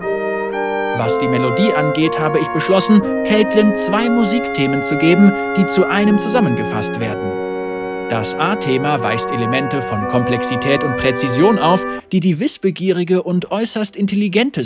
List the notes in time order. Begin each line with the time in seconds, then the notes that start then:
0.00 G3 D#4 A#4 D#5
0.51 D4 G5
1.01 A3 C4 C5 F5
1.97 A#3 F4 A#4 C#5
2.99 C4 D#4 D#5
3.49 G#4
4.01 C#4 F5
5.99 F3 G#5
7.00 F#3 A#4 F#5
8.98 F#4 C#5
10.00 B3 B4 D5
10.99 G4